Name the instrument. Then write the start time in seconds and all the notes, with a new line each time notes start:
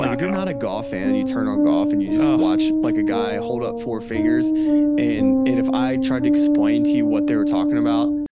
tuba
0.00 C#4
1.03 C4
1.53 D4
2.07 D#4
3.10 A#3
4.14 D#4
4.64 D4
5.17 C4
6.19 D4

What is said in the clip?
like if you're not off. a golf fan and you turn on golf and you just Ugh. watch like a guy hold up four fingers and and if I tried to explain to you what they were talking about,